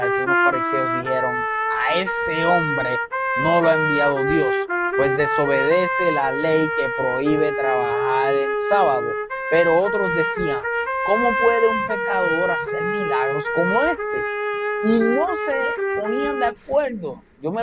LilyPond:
\new Staff \with { instrumentName = "trumpet" } { \time 4/4 \tempo 4 = 116 g'8 f'8 e'4 a'2 | ais'2 c''4 ais'4 | g'4 f'8 g'8 a'8 ais'8 c''4 | ais'2 gis'2~ |
gis'2 c''4 ais'4 | gis'8 ais'8 c''2 ais'4~ | ais'8 gis'4. ais'4 gis'4~ | gis'4 g'8 gis'8 ais'8 g'8 gis'4 | }